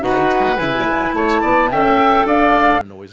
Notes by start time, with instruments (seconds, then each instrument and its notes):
0.00 bassoon D#4, clarinet F#4, oboe B4, flute F#5
0.56 clarinet E4, bassoon E4, flute G#5
1.13 bassoon A3, oboe C#5, flute A5
1.41 bassoon B3, oboe D5
1.70 bassoon C#4, clarinet A4, oboe E5, flute G5
2.24 bassoon D4, oboe D5, flute F5